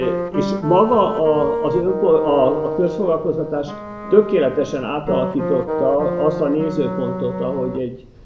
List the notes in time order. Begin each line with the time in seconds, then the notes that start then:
0.00 F3
0.32 G3
0.61 A3
1.23 A#3
1.84 D#3
3.65 G#3
5.05 F#3
5.36 F3
5.65 D#3
5.97 F3
6.57 F#3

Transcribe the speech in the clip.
és maga az önkor, a, a közfoglalkoztatás tökéletesen átalakította azt a nézőpontot, ahogy egy